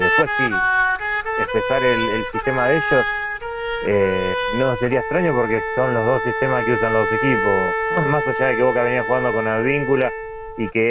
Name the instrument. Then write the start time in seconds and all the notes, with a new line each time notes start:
oboe
0.00 A4
0.25 G#4
0.50 F#4
0.99 G#4
1.24 A4
1.47 B4
2.33 A4
2.42 G#4
3.41 A#4
3.90 B4
4.89 A4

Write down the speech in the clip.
Después sí, espejar el, sistema de ellos eh, no sería extraño porque son los dos sistemas que usan los equipos, más allá de que Boca venía jugando con Advíncula y que